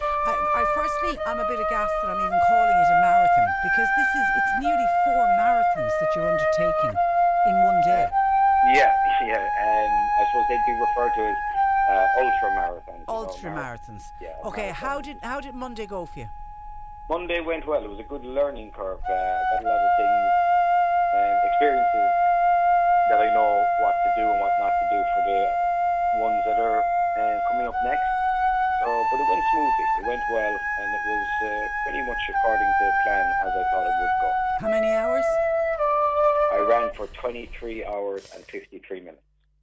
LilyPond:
\new Staff \with { instrumentName = "flute" } { \time 4/4 \tempo 4 = 52 d''4 dis''4 f''4 g''4 | f''4 dis''4 f''4 g''4 | gis''2 g''4 gis''4~ | gis''1~ |
gis''8 fis''8 f''2.~ | f''1 | fis''4 a''4 gis''2 | g''4 fis''4 e''4 d''4 | }